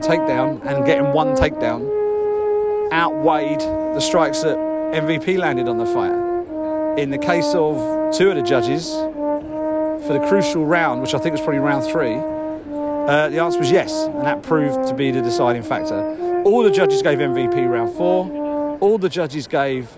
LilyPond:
\new Staff \with { instrumentName = "horn" } { \time 4/4 \tempo 4 = 102 dis'4 cis'4 c'8 dis'8 gis'4~ | gis'4 dis'2.~ | dis'4 f'2 dis'4 | d'4 dis'4 f'4 dis'8 d'8 |
dis'4 d'4 dis'2~ | dis'4. d'4 f'4 dis'8 | d'8 c'4 f'4 dis'4 f'8 | g'4 f'4. dis'8 d'4 | }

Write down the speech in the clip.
takedown and getting one takedown outweighed the strikes that MVP landed on the fight? In the case of two of the judges, for the crucial round, which I think was probably round three, uh, the answer was yes, and that proved to be the deciding factor. All the judges gave MVP round four. All the judges gave